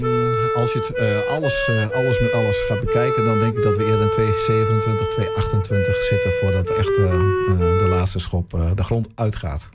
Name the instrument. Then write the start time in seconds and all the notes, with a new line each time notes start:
clarinet
0.01 A4
0.92 B4
1.41 C#5
1.89 B4
2.84 A4
3.53 G#4
3.76 A4
5.69 B4
6.64 A4
6.84 G4
7.07 F#4
7.56 A4